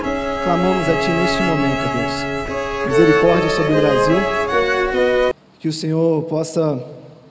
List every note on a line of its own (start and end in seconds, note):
0.00 2.45 C#4
0.00 0.84 C#4
0.00 2.46 G#4
0.00 2.89 E5
0.84 2.47 C#3
2.47 2.89 C#4
2.47 2.88 G#4
2.47 3.71 C#5
2.88 3.31 A3
2.88 3.70 A4
2.88 3.24 F#5
3.24 4.06 D#5
3.31 3.70 F#3
3.70 4.08 G#3
3.70 4.50 G#4
3.70 4.11 C5
4.08 4.48 C#4
4.08 4.93 C#5
4.08 4.47 E5
4.47 4.92 A#3
4.47 5.31 F#4
4.47 4.88 F#5
4.92 5.31 B3
4.92 5.31 B4
4.92 5.31 D#5